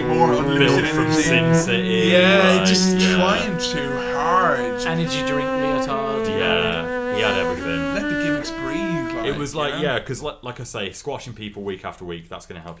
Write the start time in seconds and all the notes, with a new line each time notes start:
0.00 B2
0.38 C#3
0.81 D#3
1.24 E3
1.64 F#3
3.36 B3
5.04 C4
5.88 A3
6.73 B3
7.59 C#4
7.99 D4
8.44 E4